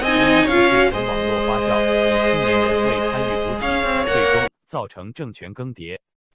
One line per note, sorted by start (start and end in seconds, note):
0.00 0.45 C4
0.00 0.44 D#5
0.00 0.47 G#5
0.07 0.51 D#4
0.44 0.92 C#4
0.44 0.89 C#5
0.44 0.92 F5
0.51 0.69 F4
0.69 0.91 F#4
0.90 3.60 G#3
0.90 4.06 G#4
0.90 3.59 C5
0.90 3.60 D#5
3.60 3.83 C#4
3.60 4.48 C#5
3.60 4.05 F5
3.84 4.06 C4
4.06 4.48 A#3
4.06 4.48 A#4
4.06 4.48 F#5